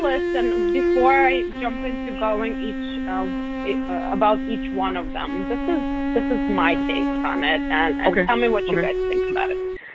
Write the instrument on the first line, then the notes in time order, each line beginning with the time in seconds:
viola
0.00 F4
1.52 C4
5.25 C#4
8.28 F#4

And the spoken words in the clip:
list, and before I jump into going each uh, Uh, about each one of them, this is this is my take on it, and, and Okay. tell me what you Okay. guys think about it.